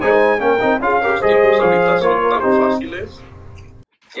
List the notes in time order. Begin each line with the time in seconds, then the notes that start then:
0.00 G#3 D#4 C5 G#5
0.38 A#3 C#4 A#4 G5
0.60 C4 D#4
0.79 C#4 F4 G#4 F5
1.02 G4 A#4
1.19 G#3 G#4 C5 D#5
1.42 G3
1.60 F3 F5
2.00 A#3 F4 C#5
2.22 A#4
2.33 G#4
2.39 C4 D#4 G4 C5